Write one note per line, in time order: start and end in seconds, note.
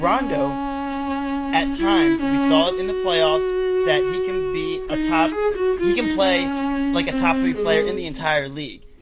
0.00 1.78 C#4
1.78 2.19 E4
2.19 2.63 C#4
2.66 4.88 F#4
4.89 5.32 D#4
5.32 5.54 G#4
5.55 5.77 F#4
5.79 5.98 F4
5.98 6.18 D#4
6.18 7.07 C#4
7.10 7.55 C4
7.55 7.99 G#3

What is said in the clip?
Rondo, at times, we saw it in the playoffs that he can be a top, he can play like a top three player in the entire league.